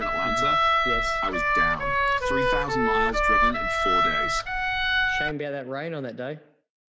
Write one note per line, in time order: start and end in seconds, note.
0.00 1.31 E5
1.31 1.76 D5
1.79 2.20 C#5
2.20 2.65 B4
2.67 3.12 A4
3.13 3.53 D5
3.53 4.42 E5
4.45 5.31 F#5